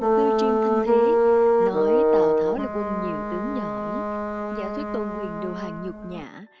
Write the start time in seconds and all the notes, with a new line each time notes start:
0.00 A3
0.85 A#3
1.72 D#3
2.56 G#3